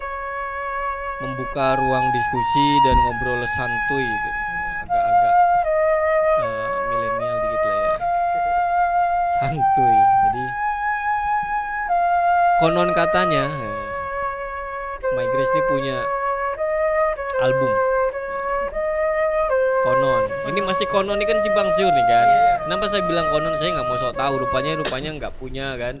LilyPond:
\new Staff \with { instrumentName = "flute" } { \time 4/4 \tempo 4 = 77 cis''2 gis''4 ais''4 | gis''2~ gis''16 f''4 dis''8.~ | dis''16 cis''4 dis''4 f''4.~ f''16~ | f''16 g''4 gis''2 f''8.~ |
f''16 dis''4 cis''2 c''8.~ | c''16 cis''4 dis''8. cis''16 c''4 cis''8. | dis''4 c''4 cis''4 dis''4 | f''4 dis''2 cis''4 | }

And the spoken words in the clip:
membuka ruang diskusi dan ngobrol santuy gitu. Ya, agak-agak eh, milenial dikit lah ya. Santuy. Jadi konon katanya eh, My ini punya album. Konon. Ini masih konon ini kan simpang siur nih kan. Kenapa saya bilang konon? Saya nggak mau sok tahu. Rupanya rupanya nggak punya kan.